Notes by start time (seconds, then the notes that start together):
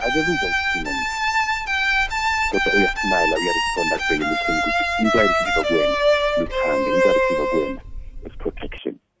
0.00 G5
0.84 A5
1.66 G5
2.10 A5
2.53 G5
2.95 A5
3.35 A#5
3.77 A5
3.98 G5
4.20 F5
5.04 E5
5.45 F5
5.63 D5
6.51 C5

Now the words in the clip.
akeke uzwa nje kodwa uyasmila uyaresponda kubheke emehlweni ukuthi into ayireceiva kuwena luthande into ayireceive kuwena is protection.